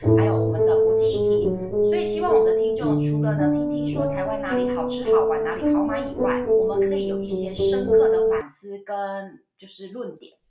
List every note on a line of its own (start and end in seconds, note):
0.03 0.56 A2
0.56 1.12 A3
1.12 1.40 G#3
1.43 1.71 F#3
1.71 2.27 G#3
2.27 2.80 A3
2.80 3.36 D3
3.36 3.92 D4
3.95 4.50 C#4
4.50 5.05 B3
5.05 5.61 A3
5.61 5.87 D4
5.87 6.15 C#4
6.18 6.46 B3
6.46 6.73 A3
6.73 7.29 G3
7.29 7.57 F#3
7.58 7.86 G3
7.87 8.41 A3